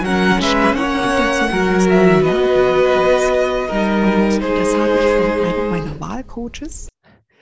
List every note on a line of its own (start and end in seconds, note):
0.00 0.37 F#3
0.00 1.49 C#4
0.00 0.40 A#4
0.00 0.41 F#5
0.39 0.74 G#3
0.39 0.76 B4
0.39 0.75 E5
0.74 1.47 A#3
0.74 1.49 C#5
0.74 1.85 F#5
1.49 2.21 F#3
1.49 3.69 F#4
1.49 2.21 A#4
1.89 2.23 E5
2.21 3.67 B3
2.21 3.67 B4
2.21 4.40 D#5
3.67 4.41 G3
3.67 5.89 D#4
3.67 4.40 A#4
4.40 5.87 G#3
4.40 5.88 G#4
4.40 5.86 C5